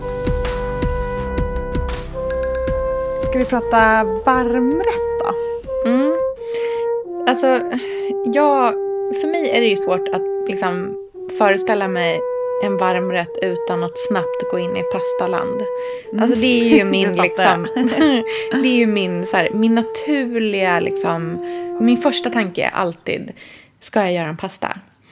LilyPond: \new Staff \with { instrumentName = "horn" } { \time 4/4 \tempo 4 = 85 b'2. c''4~ | c''4 ais'8 a'8 ais'2 | c''4 ais'4 f'4 g'4~ | g'2.~ g'8. fis'16~ |
fis'8. b'2 ais'4 b'16~ | b'2~ b'8. a'4~ a'16~ | a'1~ | a'4 g'4 f'2 | }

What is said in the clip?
Ska vi prata varmrätt då? Mm. Alltså, ja, för mig är det ju svårt att liksom föreställa mig en varmrätt utan att snabbt gå in i pastaland. Mm. Alltså det är ju min, liksom, det är ju min, så här, min naturliga, liksom, min första tanke är alltid, ska jag göra en pasta?